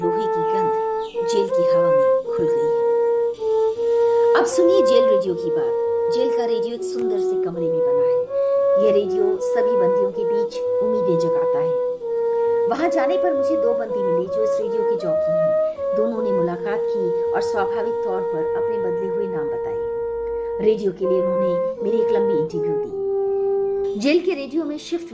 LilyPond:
\new Staff \with { instrumentName = "horn" } { \time 4/4 \tempo 4 = 80 a'4. ais'8 c''4 ais'4~ | ais'8 a'8 ais'4 c''4 ais'4~ | ais'4 fis'4 b'4 cis''4 | fis'8 b'4 ais'8 b'2 |
ais'4 cis''4. b'8 cis''8 ais'8 | dis''4 cis''8 b'8 ais'2~ | ais'1 | c''4 ais'4 gis'8 g'4. | }